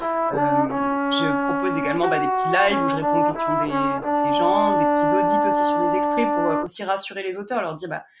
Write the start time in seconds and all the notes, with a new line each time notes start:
0.00 E4
0.35 D4
0.70 C#4
2.02 F#4
2.69 C#4
3.00 D4
3.34 E4
3.68 C#4
4.02 D4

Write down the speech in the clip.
je propose également bah, des petits lives où je réponds aux questions des, des, gens, des petits audits aussi sur des extraits pour aussi rassurer les auteurs, leur dire bah,